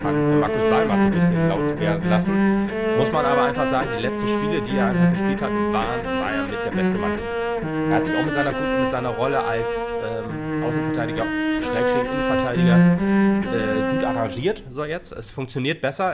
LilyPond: \new Staff \with { instrumentName = "cello" } { \time 4/4 \tempo 4 = 134 d4 a4 g8 f8 e8 d8 | e8 f8 g4 a4 b4 | c'8 ais8 gis4. g8 f8 g8 | gis4 ais8 c'8 cis'8 ais8 fis8 gis8 |
ais4 dis4 dis'8 d'8 c'4 | ais2. dis4~ | dis4 dis'4 b4 c'4 | f4 g4 c'2 | }